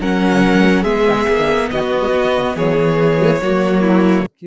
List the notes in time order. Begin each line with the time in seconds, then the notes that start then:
0.00 F#3 C#4 A#4 F#5
0.82 G#3 B3 G#4 E5
1.27 A#3
1.70 B3 F#4 D#5
2.55 E3 G#4 C#5
3.41 F#3 A#3 F#4
3.81 E4